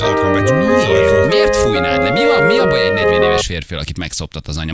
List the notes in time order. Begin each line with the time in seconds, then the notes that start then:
0.00 D#4 G4 A#4 D#5
0.23 D4
0.44 C4 C5
0.66 G#4
0.86 G3 A#4 C#5
1.28 G#3 G#4 C5
1.71 C#4 C#5 F5
1.89 C4
2.14 A#3 A#4
2.36 G#3
2.57 F#3 D#5
3.00 G#3 G#4 C5
3.21 F#4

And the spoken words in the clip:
halkan becsukod az Miért? ajtót. Miért fújnád le? Mi, van, mi a baj egy 40 éves férfi, akit megszoptat az anya?